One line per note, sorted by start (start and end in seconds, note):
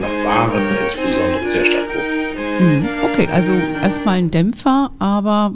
0.00 0.47 G#3
0.00 0.49 D#4
0.00 0.48 C5
0.00 0.47 G#5
0.47 0.94 A#3
0.47 0.94 A#4
0.47 0.95 C#5
0.47 0.96 G5
0.94 1.42 C4
0.94 1.39 D#4
0.94 1.42 C5
0.94 1.88 G#5
1.39 1.86 D4
1.39 1.86 F4
1.39 2.34 A#4
1.86 2.33 D#4
1.86 2.80 D#4
1.86 2.34 G5
2.34 2.78 G#3
2.34 2.81 C5
2.34 2.83 G#5
2.78 3.24 A#3
2.78 3.26 D4
2.78 4.21 A#4
2.78 3.24 F5
3.24 4.20 D#3
3.24 3.73 D#4
3.24 4.17 G5
3.73 4.19 D4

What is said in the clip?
nach Waren insbesondere sehr stark hoch. Mhm. Okay, also erstmal ein Dämpfer, aber